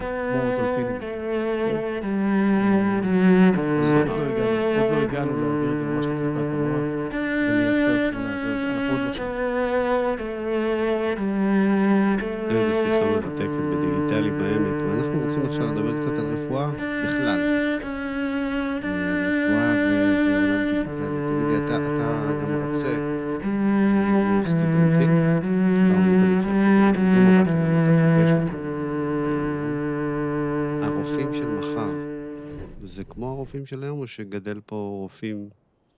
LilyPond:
\new Staff \with { instrumentName = "cello" } { \time 4/4 \tempo 4 = 59 b4 a4 g4 fis8 d8 | a4 d2 d'4 | cis'4 b4 a4 g4 | a4 d2.~ |
d8 d'4 cis'4 d'4.~ | d'8 d2~ d8 g4 | e4 fis4 g8 fis8 e4 | d1 | }